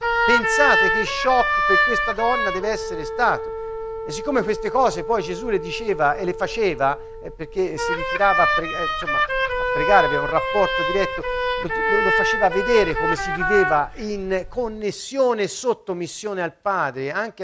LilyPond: \new Staff \with { instrumentName = "oboe" } { \time 4/4 \tempo 4 = 139 ais'4 a'4. cis''8 d''4~ | d''4 cis''4 a'2~ | a'1~ | a'1~ |
a'2 ais'8 c''8 d''4 | dis''4 d''8 c''8 b'2 | c''2 b'4 a'4~ | a'4 b'4 a'8 g'8 fis'4 | }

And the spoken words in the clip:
Pensate che shock per questa donna deve essere stato. E siccome queste cose poi Gesù le diceva e le faceva eh, perché si ritirava a, pre- eh, insomma, a, pregare, aveva un rapporto diretto, lo, lo, lo, faceva vedere come si viveva in connessione e sottomissione al Padre, anche